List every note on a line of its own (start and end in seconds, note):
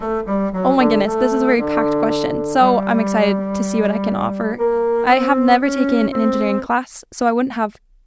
0.00 0.22 A3
0.26 0.52 G3
0.52 0.78 F#3
0.78 1.04 D3
1.06 1.57 A3
1.57 2.59 D3
2.59 4.55 G3
4.57 5.08 A#3
5.08 5.60 C4
5.62 6.10 C#4
6.10 6.62 C4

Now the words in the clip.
Oh my goodness, this is a very packed question. So I'm excited to see what I can offer. I have never taken an engineering class, so I wouldn't have